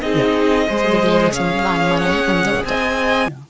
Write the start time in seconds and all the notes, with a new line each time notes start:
0.00 C4 D#4 G#4 D#5
0.67 G#3 G#4 C5
1.31 C#4 C#5 F5
1.97 F#5
2.64 C4 D#5 G#5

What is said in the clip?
Ja. Så det blir liksom varmare ändå då? Ja.